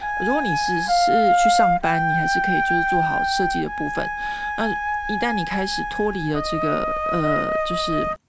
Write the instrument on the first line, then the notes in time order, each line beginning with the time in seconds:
flute
0.00 G#5
0.87 F5
1.82 G5
3.63 G#5
6.33 D#5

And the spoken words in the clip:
如果你是是去上班，你还是可以就是做好设计的部分。那一旦你开始脱离了这个呃，就是